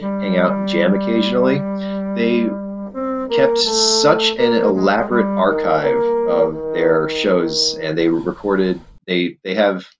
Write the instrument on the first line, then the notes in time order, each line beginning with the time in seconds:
bassoon
0.00 G3
2.93 C4
3.28 A#3
3.63 A3
4.36 A#3
4.74 G#3
5.09 G3
5.45 D#3
5.81 A#3
6.51 D#3